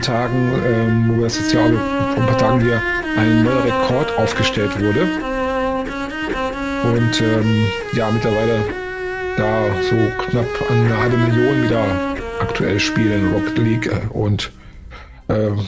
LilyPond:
\new Staff \with { instrumentName = "cello" } { \time 4/4 \tempo 4 = 138 f'2. dis'4 | cis'4 c'4 f'4 dis'4 | cis'8 c'8 ais4 c'8 cis'8 dis'4 | c'4. cis'8 dis'8 c'8 cis'4 |
dis'4 ais'4 gis'2 | fis'1 | gis'4 fis'8 e'8 dis'4 cis'4 | ais4 dis'2. | }